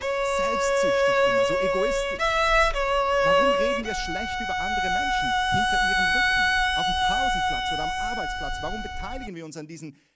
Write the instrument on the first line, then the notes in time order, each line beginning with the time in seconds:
violin
0.01 C#5
2.18 E5
2.73 C#5
3.84 F#5